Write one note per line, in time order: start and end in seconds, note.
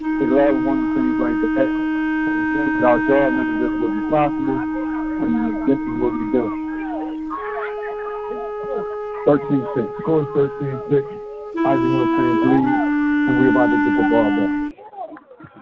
0.00 7.33 D#4
7.33 11.54 G#4
11.54 12.59 E4
12.62 14.71 D4